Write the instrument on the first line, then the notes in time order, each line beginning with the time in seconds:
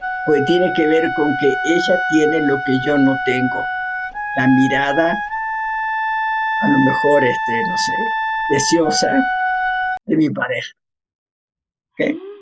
clarinet
0.00 F#5
4.12 G#5
5.28 A5
8.81 F#5